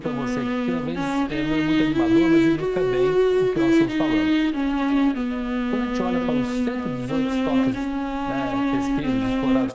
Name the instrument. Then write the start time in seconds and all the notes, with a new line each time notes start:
viola
0.04 B3
0.95 C#4
1.31 D#4
1.94 E4
2.58 F#4
3.56 E4
3.88 D#4
4.53 C#4
5.14 B3
7.08 C4
7.74 C#4
9.02 C4